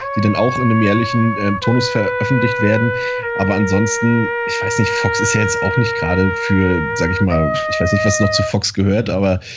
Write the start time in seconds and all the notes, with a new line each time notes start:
0.00 C#5
1.61 B4
3.22 A#4
7.29 D#5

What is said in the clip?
die dann auch in einem jährlichen ähm, Tonus veröffentlicht werden. Aber ansonsten, ich weiß nicht, Fox ist ja jetzt auch nicht gerade für, sag ich mal, ich weiß nicht, was noch zu Fox gehört, aber